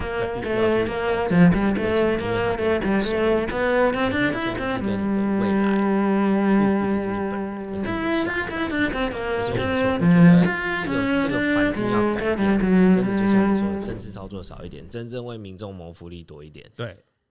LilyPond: \new Staff \with { instrumentName = "cello" } { \time 4/4 \tempo 4 = 138 ais4 a4 ais4 f8 g8 | a4 ais4 a8 g8 a4 | b4 c'8 d'8 e'8 c'8 g4~ | g1~ |
g2 e'4 f'8 e'8 | d'8 c'8 ais4 c'4 f4 | f'4 cis'4 d'4 gis4 | a8 g8 fis4 g2 | }